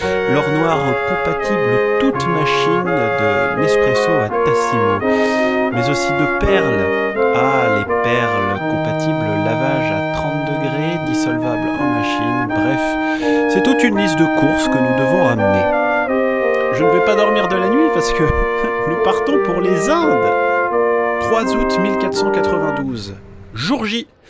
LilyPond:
<<
  \new Staff \with { instrumentName = "trumpet" } { \time 4/4 \tempo 4 = 84 fis''4 f''4 dis''4 cis''4 | f''4 dis''4 cis''4 dis''4 | f''4 dis''4 f''4 d''4 | g''1 |
gis''4. g''4 gis''4 g''8~ | g''8 gis''4 g''8 f''8 dis''4 f''8 | dis''8 d''2. dis''8 | f''4 d''4 c''4 ais'4 | }
  \new Staff \with { instrumentName = "horn" } { \time 4/4 cis''2 c''4 gis'4 | cis''4 c''4 ais'4 gis'8 fis'8 | f'4 ais'4 c''4 ais'4~ | ais'1~ |
ais'1~ | ais'8 c''4 d''4 c''4.~ | c''8 ais'2.~ ais'8 | c''4 ais'4 g'2 | }
  \new Staff \with { instrumentName = "trombone" } { \time 4/4 ais'4 gis'2 f'4 | gis'4. fis'8 f'4 dis'4 | cis'2 c'4 f'4 | dis'1~ |
dis'8 f'4 dis'4 ais4 dis'8~ | dis'4. d'4 g'4 f'8~ | f'2. g'4 | f'2 dis'4 d'4 | }
  \new Staff \with { instrumentName = "tuba" } { \time 4/4 fis4 cis'4 gis4 cis4 | cis'4 gis4 ais4 c'4 | cis'4 g4 a4 ais4 | dis2.~ dis8 dis'8~ |
dis'8 d'4 dis'4 d'4 dis'8~ | dis'8 c'4 b4 c'8 ais8 a8~ | a8 ais2 a8 g4 | a4 ais4 c'4 g4 | }
>>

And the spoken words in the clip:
l'or noir compatible toute machine de Nespresso à Tassimo, mais aussi de perles. Ah, les perles compatibles lavage à 30 degrés, dissolvables en machine, bref, c'est toute une liste de courses que nous devons ramener. Je ne vais pas dormir de la nuit parce que nous partons pour les Indes. 3 août 1492. Jour J.